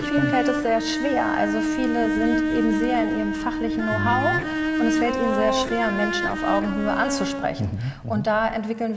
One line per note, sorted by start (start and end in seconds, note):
0.00 0.63 D4
0.63 3.79 D#4
3.79 4.42 F4
4.42 5.04 D#4
5.04 5.68 C4
5.68 6.31 F4
6.32 6.63 D#4
6.65 7.59 C#4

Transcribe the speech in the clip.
vielen fällt es sehr schwer. Also viele sind eben sehr in ihrem fachlichen Know-how mhm. und es fällt ihnen sehr schwer, Menschen auf Augenhöhe anzusprechen. Mhm. Und da entwickeln